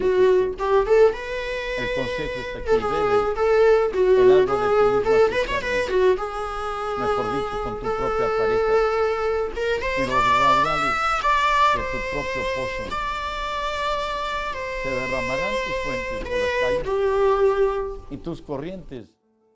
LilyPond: \new Staff \with { instrumentName = "viola" } { \time 4/4 \tempo 4 = 107 fis'4 g'8 a'8 b'2~ | b'8. a'16 gis'4 a'4 fis'4 | gis'4 a'8 b'16 cis''16 b'8 fis'8 gis'4~ | gis'2 a'2~ |
a'4 ais'8 c''8 d''4 e''4 | d''4 c''2 d''4~ | d''2 c''2~ | c''4 b'4 g'2 | }